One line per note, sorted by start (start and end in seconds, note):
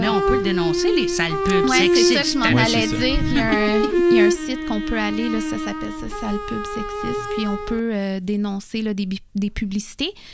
0.02 0.43 G4
0.43 1.28 F4
1.28 1.72 G4
1.73 2.16 F4
2.18 3.48 D#4
3.48 3.91 G#4
3.91 4.34 F4
4.34 6.08 D#4
6.10 7.79 G#4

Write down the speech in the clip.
Mais on peut le dénoncer, les sales pubs Ouais, c'est sexistes. ça que je m'en Ouais, allais c'est ça. dire. Il y, a un, il y a un site qu'on peut aller, là, ça s'appelle ça, Sale Pub Sexiste, puis on peut euh, dénoncer là, des, publicités.